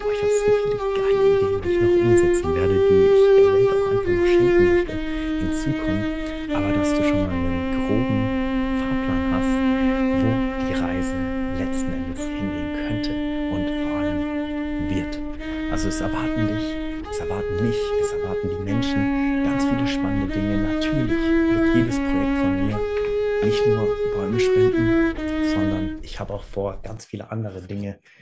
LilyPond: \new Staff \with { instrumentName = "viola" } { \time 4/4 \tempo 4 = 74 gis'4 g'4 f'4 g'4~ | g'4 f'4 dis'2 | d'4 c'2.~ | c'2. d'4~ |
d'2. dis'4~ | dis'4 gis'2 cis'4~ | cis'4 dis'4 e'4 cis'4 | gis'2 fis'8 e'8 dis'4 | }